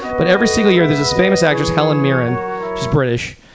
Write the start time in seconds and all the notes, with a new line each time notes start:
0.00 B3 F#4 B4 D#5
0.41 A3
0.73 G#3 B3 E5
1.10 F#3 D#5
1.49 E3 G#4 C#5
2.23 F#3 F#4 A#4
2.61 E4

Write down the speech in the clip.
but every single year there's this famous actress Helen Mirren. She's British.